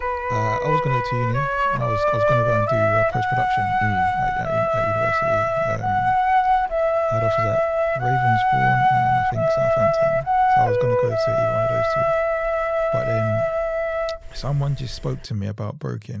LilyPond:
\new Staff \with { instrumentName = "flute" } { \time 4/4 \tempo 4 = 135 b'2. cis''4 | d''2 e''4 fis''4~ | fis''2 e''2~ | e''4 fis''2 e''4~ |
e''2 fis''2~ | fis''4 e''2 fis''4 | b'4 e''2.~ | e''1 | }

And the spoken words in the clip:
uh, I was going to go to uni, and I was I was going to go and do uh, post production Mm. at, at, uni- at university. Um, I had offers at Ravensbourne and I think Southampton, so I was going to go to either one of those two. But then someone just spoke to me about broking.